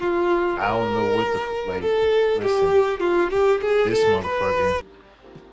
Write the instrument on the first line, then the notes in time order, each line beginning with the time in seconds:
violin
0.00 F4
0.60 A#4
1.80 A4
2.42 G4
3.00 F4
3.30 G4
3.61 G#4
3.91 A4
4.23 B4